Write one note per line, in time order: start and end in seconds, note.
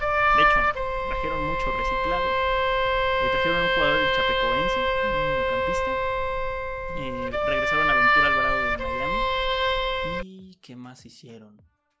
0.00 0.73 D5
0.75 7.31 C5
7.31 8.78 D5
8.79 10.23 C5